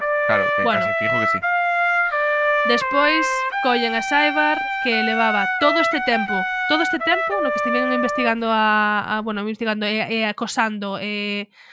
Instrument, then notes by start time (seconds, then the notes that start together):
trumpet
0.00 D5
0.70 E5
1.42 F5
2.11 D5
2.80 C5
3.51 G5
4.91 F#5
5.60 E5
5.92 F#5
6.11 G5
6.27 F#5
6.99 E5
7.30 D5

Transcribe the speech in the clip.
Claro, que bueno, casi fijo que sí. Despois collen a Saibar que levaba todo este tempo todo este tempo no que estiven investigando a, a bueno, investigando e, e acosando e,